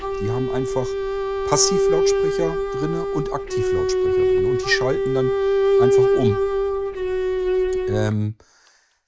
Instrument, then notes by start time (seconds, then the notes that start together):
viola
0.00 G4
3.48 F#4
4.62 G4
6.94 F#4